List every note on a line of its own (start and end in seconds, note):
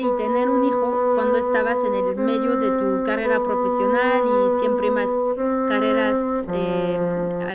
0.00 2.14 B3
2.15 3.21 C4
3.21 5.35 B3
5.35 6.42 C4
6.46 7.50 F3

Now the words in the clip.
y tener un hijo cuando estabas en el medio de tu carrera profesional y siempre más carreras em, a